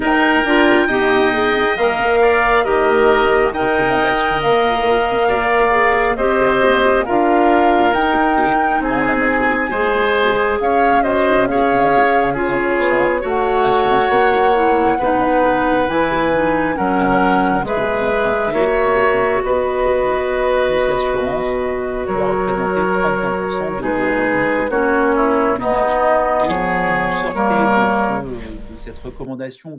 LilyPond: <<
  \new Staff \with { instrumentName = "flute" } { \time 4/4 \tempo 4 = 68 g''2 f''4 dis''4 | g''4 f''2 dis''4 | f''4 g''4 gis''2 | f''8 dis''8 f''4 cis''4 fis''4~ |
fis''2 gis''4 fis''4 | e''2 dis''2~ | dis''4 cis''2 b'4 | cis''4 dis''4 cis''2 | }
  \new Staff \with { instrumentName = "oboe" } { \time 4/4 ais'4 dis''4. d''8 ais'4 | dis''2 d''4 c''4 | ais'2 gis'4 c''4 | cis''8 c''8 cis''4 gis'4 cis''4~ |
cis''4 b'2 ais'4 | b'4 cis''4 b'2~ | b'4 ais'2 gis'4 | fis'8 e'8 dis'4 gis'4 ais'4 | }
  \new Staff \with { instrumentName = "clarinet" } { \time 4/4 dis'8 f'8 g'8 gis'8 ais'4 g'4 | ais'2~ ais'8 gis'8 g'4 | f'4 dis'2 gis'4~ | gis'8 fis'8 gis'4 f'4 fis'4~ |
fis'8 e'8 dis'4 e'8 dis'8 cis'4 | gis'4 fis'2.~ | fis'2. dis'4 | cis'4 b2 ais4 | }
  \new Staff \with { instrumentName = "bassoon" } { \time 4/4 dis'8 d'8 dis'4 ais4 dis4 | dis'4 ais2 c'4 | d'4 dis'4 c'4 gis4 | cis'2~ cis'8 b8 a4 |
ais4 b4 e4 fis4 | gis4 ais4 b2 | b,4 fis2 gis4 | ais4 b4 f4 g4 | }
>>